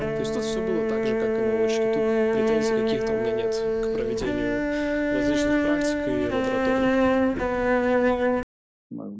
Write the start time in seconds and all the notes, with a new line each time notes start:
0.00 A3
4.25 D4
6.30 C4
7.39 B3